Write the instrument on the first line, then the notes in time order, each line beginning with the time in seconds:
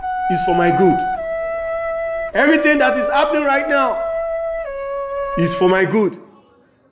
flute
0.00 F#5
1.15 E5
2.32 D5
3.50 E5
4.64 C#5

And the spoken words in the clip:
is for my good. Everything that is happening right now is for my good.